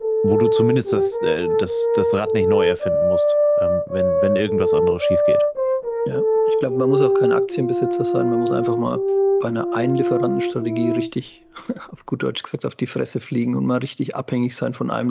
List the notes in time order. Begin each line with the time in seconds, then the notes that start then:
0.00 A4
0.85 G4
1.11 A#4
1.40 A4
1.66 A#4
2.23 A4
2.80 D5
3.88 C#5
4.45 A4
4.98 D5
5.55 C5
5.83 A#4
6.10 A4
6.66 G4
7.48 F4
8.91 G4
9.44 F4
10.56 E4